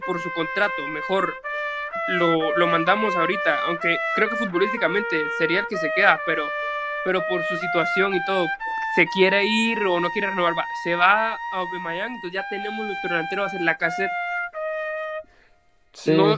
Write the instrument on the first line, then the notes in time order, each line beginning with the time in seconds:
trumpet
0.01 C5
1.43 D5
1.91 E5
2.40 D5
2.85 C5
3.31 D5
3.80 E5
4.25 D5
4.53 C5
4.76 A#4
5.72 D#5
6.17 D5
7.16 D#5
7.60 F5
8.10 G5
8.59 A5
9.05 A#5
12.36 G5
13.80 F5
14.53 D#5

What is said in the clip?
por su contrato mejor lo, lo mandamos ahorita, aunque creo que futbolísticamente sería el que se queda, pero, pero por su situación y todo, se quiere ir o no quiere renovar, va, se va a Aubameyang, entonces ya tenemos nuestro delantero va a ser la cassette, Sí. no,